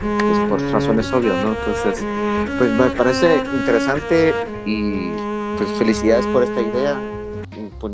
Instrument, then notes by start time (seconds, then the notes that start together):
cello
0.01 G#3
0.50 C#3
1.01 C#4
1.23 C4
1.47 A#3
1.99 G#3
2.47 C#4
2.99 C4
3.45 C#4
3.98 A#3
4.46 G#3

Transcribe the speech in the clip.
pues por razones obvias, ¿no? Entonces, pues me parece interesante y pues felicidades por esta idea. Pues